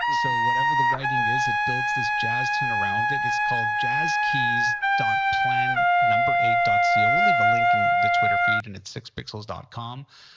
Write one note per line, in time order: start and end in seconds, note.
0.00 0.95 A#5
1.02 4.81 G#5
4.81 5.75 G5
5.75 8.60 F5